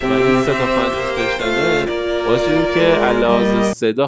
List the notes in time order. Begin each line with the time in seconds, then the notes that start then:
0.00 C3 C4 G4 E5
0.45 C4 G4 C5
0.94 A#3
1.16 G5
1.39 A3 F4 F5
1.86 A#3 A#4 D5
2.78 G#3
3.27 G3 A#3 D#5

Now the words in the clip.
و این سه تا فن توش داشتنه باعث شده که علاوه صدا